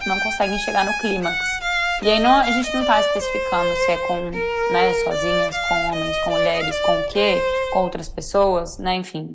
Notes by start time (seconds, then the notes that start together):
0.00 G5
0.41 G#5
1.22 F#5
1.60 F5
2.02 D#5
2.42 F5
2.63 D#5
2.81 D5
3.20 C5
4.33 A#4
5.10 D5
5.51 F5
5.92 D#5
6.30 D5
6.54 D#5
6.60 F5
6.70 D5
7.15 C5